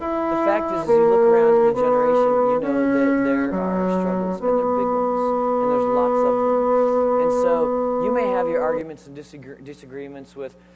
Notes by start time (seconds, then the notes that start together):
0.00 E4
0.86 A#3
1.73 B3
2.60 C#4
3.51 F#3
4.39 B3